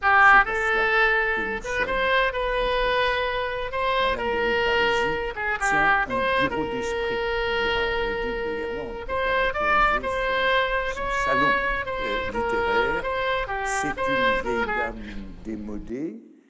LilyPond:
\new Staff \with { instrumentName = "oboe" } { \time 4/4 \tempo 4 = 129 g'4 a'2~ a'8 b'8 | c''4 b'2. | c''4 ais'2~ ais'8 gis'8 | g'4 c''4 ais'2~ |
ais'2.~ ais'8 c''8~ | c''8 d''4 c''2 cis''8~ | cis''4. c''4 ais'4. | c''4 g'4 c''4 ais'8 gis'8 | }